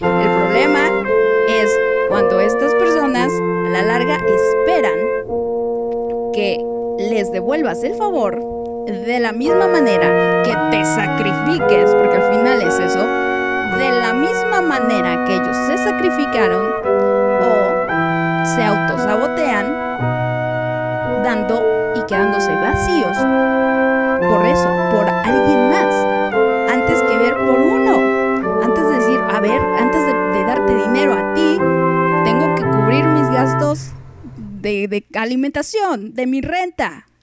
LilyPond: <<
  \new Staff \with { instrumentName = "trumpet" } { \time 4/4 \tempo 4 = 57 f''4 c''4 d''4 c''4~ | c''4 d''2.~ | d''4 dis''4 fis''4 f''4 | fis''2 dis''2 |
e''4 g''4 fis''2~ | fis''4 g''2 a''4 | g''4 f''4 e''4 d''4 | c''4 b'4 c''4 a'4 | }
  \new Staff \with { instrumentName = "horn" } { \time 4/4 a'8 ais'8 c''4. ais'8 a'4 | c''4 ais'2.~ | ais'2. gis'4 | fis'4 ais'4 b'2~ |
b'1~ | b'2 c''2 | b'4 a'4 g'4 a'4~ | a'4 g'2. | }
  \new Staff \with { instrumentName = "trombone" } { \time 4/4 c'4 f'2.~ | f'1~ | f'4 ais4 dis'8 cis'8 b4 | cis'4 fis'2. |
b4 e'2 dis'4~ | dis'4 f'4 e'4 f'8 e'8 | d'4 c'2 a4 | d'2 c'8 d'8 e'4 | }
  \new Staff \with { instrumentName = "tuba" } { \time 4/4 f8 g8 a4 ais4 f4 | a4 ais2.~ | ais4 fis8 f8 dis4 gis4 | ais4 fis4 b4. a8 |
g8 fis8 e4 b4 b,4 | b8 a8 g4 c'4 f4 | g4 a8 b8 c'4 fis4~ | fis4 g4 e4 c4 | }
>>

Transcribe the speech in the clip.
El problema es cuando estas personas a la larga esperan que les devuelvas el favor de la misma manera que te sacrifiques, porque al final es eso, de la misma manera que ellos se sacrificaron o se autosabotean dando y quedándose vacíos por eso, por alguien más, antes que ver por uno antes de decir, a ver, antes de, darte dinero a ti, tengo que cubrir mis gastos de, alimentación, de mi renta.